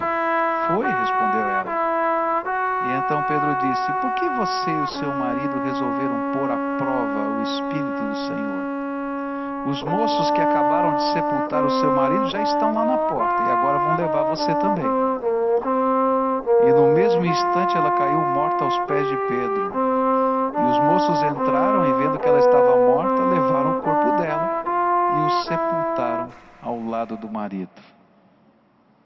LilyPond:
\new Staff \with { instrumentName = "trombone" } { \time 4/4 \tempo 4 = 73 e'4 fis'4 e'4 fis'4~ | fis'2 cis'2~ | cis'1 | d'2 c'4 d'8 dis'8 |
f'4 dis'8 d'8 c'8 ais8 c'4 | ais4 f'2 g'4 | c'4 d'4 c'4 b4 | c'4 d'8 e'8 f'4 e'4 | }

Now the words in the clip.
Foi, respondeu ela. E então Pedro disse: Por que você e o seu marido resolveram pôr à prova o Espírito do Senhor? Os moços que acabaram de sepultar o seu marido já estão lá na porta e agora vão levar você também. E no mesmo instante ela caiu morta aos pés de Pedro. E os moços entraram e, vendo que ela estava morta, levaram o corpo dela e o sepultaram ao lado do marido.